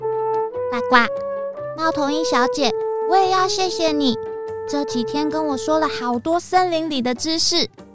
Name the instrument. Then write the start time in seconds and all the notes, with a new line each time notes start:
horn
0.00 A4
0.51 B4
1.02 C#5
1.54 D5
1.81 C#5
2.07 B4
2.57 A4
3.34 G#4
3.58 A4